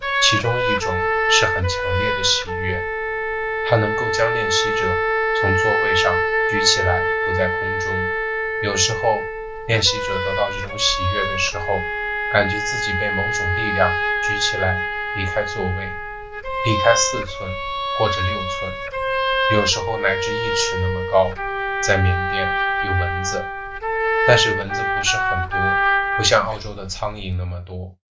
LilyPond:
\new Staff \with { instrumentName = "oboe" } { \time 4/4 \tempo 4 = 73 cis''8 b'8 a'4 b'4 a'4~ | a'1~ | a'1 | b'4 cis''4 gis'2~ |
gis'1 | c''4 cis''2 c''4 | ais'2 g'2~ | g'4 a'4 g'8 fis'8 g'4 | }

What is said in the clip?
其中一种是很强烈的喜悦，它能够将练习者从座位上。举起来，浮在空中。有时候，练习者得到这种喜悦的时候，感觉自己被某种力量举起来，离开座位，离开四寸或者六寸，有时候乃至一尺那么高。在缅甸有蚊子，但是蚊子不是很多，不像澳洲的苍蝇那么多。